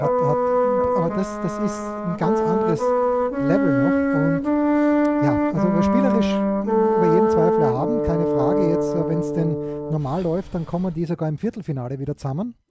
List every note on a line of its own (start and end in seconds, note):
0.00 1.08 B3
1.08 2.19 G#3
2.19 2.75 A3
2.77 3.30 B3
3.30 4.41 C#4
4.42 5.54 D4
5.55 6.65 G3
6.65 7.74 A3
7.74 9.96 D3